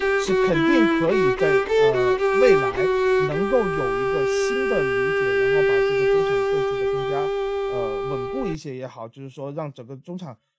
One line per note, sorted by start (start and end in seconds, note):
0.00 0.27 G4
0.28 0.53 F#4
0.53 1.08 E4
1.09 1.37 F#4
1.38 1.66 G4
1.68 1.94 A4
1.94 2.19 F#4
2.19 2.74 G4
2.75 3.31 F#4
3.32 8.54 G4